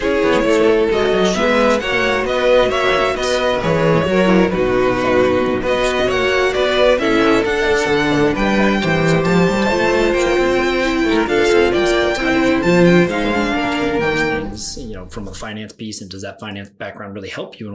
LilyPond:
<<
  \new Staff \with { instrumentName = "violin" } { \time 4/4 \tempo 4 = 133 cis''2 dis''4 e''4 | fis''4 dis''4 e''4 dis''4 | cis''2 b'2~ | b'8 dis''4 fis''4 d''4 e''8~ |
e''8 fis''2 g''4.~ | g''8 a''2 g''4.~ | g''4 f''4 g''2 | a''8 g''8 f''2 g''4 | }
  \new Staff \with { instrumentName = "violin" } { \time 4/4 gis'4 a'2 b'4 | cis''4 b'4 cis''4 b'4~ | b'4 ais'4 fis'2~ | fis'8 b'4 cis''4 b'4 a'8~ |
a'2~ a'8 b'4 c''8~ | c''1~ | c''8 ais'8 a'4 d''4 c''4~ | c''2 ais'2 | }
  \new Staff \with { instrumentName = "viola" } { \time 4/4 e'2 fis'4 b4 | fis'1 | gis'4 fis'8 e'8 dis'2~ | dis'8 fis'2. e'8~ |
e'8 d'2. g'8~ | g'4. f'2~ f'8 | e'4 f'2 e'4 | f'4 dis'8 d'4. ais4 | }
  \new Staff \with { instrumentName = "cello" } { \time 4/4 cis'8 b8 a4 gis8 fis8 gis4 | ais4 b4 ais4 b4 | e4 fis4 b,2~ | b,8 b4 ais4 b4 cis'8~ |
cis'8 d'4 d4 g4 e8~ | e8 f8 g8 a4 ais8 c'4~ | c'8 a8 d'8 c'8 ais4 c'4 | f4 gis4 ais4 dis4 | }
>>